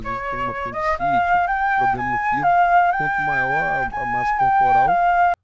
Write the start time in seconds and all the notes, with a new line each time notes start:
0.04 C#5
0.72 D#5
0.98 F5
1.47 G5
1.97 G#5
2.43 F5
2.91 G5
3.91 G#5
4.39 G5
4.87 F5